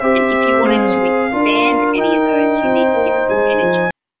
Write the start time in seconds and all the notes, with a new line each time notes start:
0.00 C4 G4 C5 E5
0.65 G#4 F5
1.31 D4 F4 A#4
1.96 D#4 G5
2.30 D4
2.61 C4 C5
2.94 A#3
3.29 G#3 G#5
3.60 F3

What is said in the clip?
And if you wanted Mm. to expand any of those, you need to give it more energy.